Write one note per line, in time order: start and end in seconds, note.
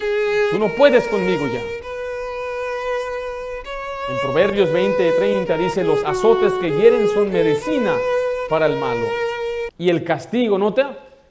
0.00 0.60 G#4
0.60 1.81 A#4
1.82 3.64 B4
3.64 4.55 C#5
4.55 5.45 B4
5.45 5.76 A#4
5.79 6.07 G#4
6.07 6.67 F#4
6.67 7.28 G#4
7.31 7.61 A4
7.61 8.48 B4
8.48 9.69 A#4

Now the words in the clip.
Tú no puedes conmigo ya. En Proverbios 20, 30 dice, los azotes que hieren son medicina para el malo. Y el castigo, ¿nota?